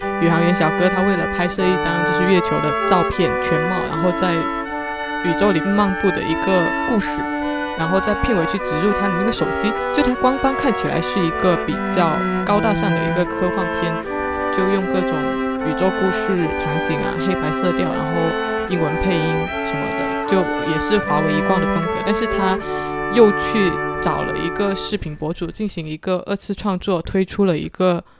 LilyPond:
<<
  \new Staff \with { instrumentName = "oboe" } { \time 4/4 \tempo 4 = 77 d''2 fis''4 e''4 | d''4 e''4 fis''4. g''8 | a''4 fis''2 d''4 | e''4 fis''8 e''8 d''4 e''4 |
g''4 c''4 d''4 e''4 | fis''4 g''4 e''4 fis''4 | g''2 fis''4 e''4~ | e''4 d''2. | }
  \new Staff \with { instrumentName = "trumpet" } { \time 4/4 b'2 d''4 cis''4 | b'4 a'2.~ | a'4. b'8 cis''4 b'4 | ais'8 b'8 cis''4 b'2~ |
b'4 a'4 g'2 | a'4 g'2 a'4 | g'4 e''4 d'8 d''4. | cis''4 a'2. | }
  \new Staff \with { instrumentName = "saxophone" } { \time 4/4 g'2 a'4. g'8 | fis'4 e'4 d'2 | e'4 d'4 cis'4 fis'4 | g'4 fis'2 b4 |
e'2 d'4 c'4~ | c'4 d'4 c'2 | d'4 a'2 b'4 | a'8 g'8 fis'2. | }
  \new Staff \with { instrumentName = "cello" } { \time 4/4 g2 d4 a4 | b4 cis'4 d'2 | cis'4 d'4 ais4 b4 | cis'8 b8 ais4 b8 a8 g8 fis8 |
e4 a4 b4 c'4 | a4 b4 c'4 a4 | b4 cis'4 d'4 g4 | a4 d2. | }
>>